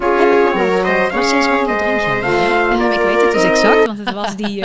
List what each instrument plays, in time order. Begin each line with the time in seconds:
0.00 bassoon C#4, saxophone F4, viola G#4, trumpet C#5
0.53 bassoon F#3, saxophone F#4, viola A#4
0.83 viola C5, trumpet D#5
1.10 bassoon C#4, saxophone G#4, viola C#5, trumpet F5
1.66 bassoon G#3, viola C5, trumpet D#5
2.21 bassoon A3, saxophone F4, trumpet F5
2.78 bassoon A#3, viola A#4, trumpet D5
3.33 bassoon C4, saxophone D#4, trumpet D#5
3.62 viola A4